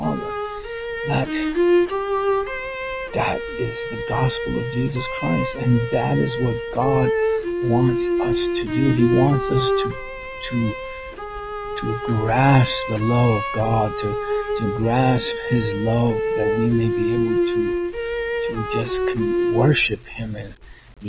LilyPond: \new Staff \with { instrumentName = "viola" } { \time 4/4 \tempo 4 = 97 gis'4 ais'4 dis'8 f'8 g'4 | c''4 ais'2. | c''4 ais'2 a'4 | f'2 dis'8 f'8 g'4 |
c''2 gis'2 | c''4 cis''4 gis'2 | ais'2 a'4 f'4~ | f'4 ais'4 gis'8 fis'8 f'4 | }